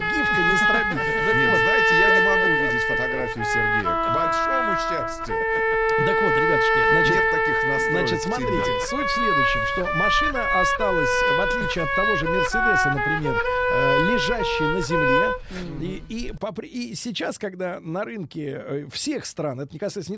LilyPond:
\new Staff \with { instrumentName = "oboe" } { \time 4/4 \tempo 4 = 125 gis'2 a'2~ | a'2. gis'4 | e'2. a'4~ | a'1~ |
a'4. b'4 cis''4.~ | cis''8 d''4 cis''4 b'4.~ | b'8 cis''4 b'8 fis'4 gis'8 ais'8 | b'2 ais'4 b'4 | }